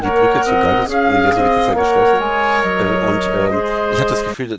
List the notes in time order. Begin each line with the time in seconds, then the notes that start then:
0.00 A#3 A#4 C#5 F#5
0.45 C4 D#5
0.86 C#4 G#4 F5
1.35 C4 D#5
1.73 A#3 A#4 C#5 F#5
2.19 G#3 G#5
2.62 F#3 D#5
3.49 G#3 G#4 C5